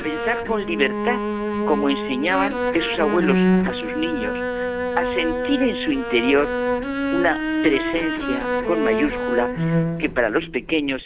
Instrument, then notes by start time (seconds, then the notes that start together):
cello
0.00 A#3
0.47 G#3
2.29 C#4
2.51 B3
2.75 A#3
2.98 G#3
3.19 F#3
3.66 B3
5.92 A#3
6.39 B3
6.82 C#4
7.29 D#4
7.73 E4
8.00 D#4
8.20 C#4
8.41 B3
8.63 A3
9.09 B3
9.56 E3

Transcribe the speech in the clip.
pensar con libertad, como enseñaban esos abuelos a sus niños, a sentir en su interior una presencia con mayúscula que para los pequeños